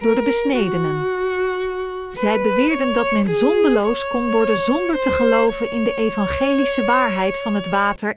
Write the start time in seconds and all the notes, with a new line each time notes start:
0.00 A#4
0.53 F#4
2.15 B4
2.69 C#5
3.27 G#4
3.84 C#5
4.93 C5
5.48 C#5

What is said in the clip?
door de besnedenen. Zij beweerden dat men zondeloos kon worden zonder te geloven in de evangelische waarheid van het water